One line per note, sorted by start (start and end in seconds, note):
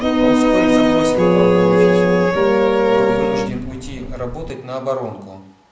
0.00 1.16 B3
0.00 2.32 B3
0.00 1.17 D#4
0.00 1.15 D#5
1.16 2.31 F3
1.16 2.33 G#4
1.16 3.49 C#5
2.34 3.49 G3
2.34 3.50 A#3
2.34 3.49 A#4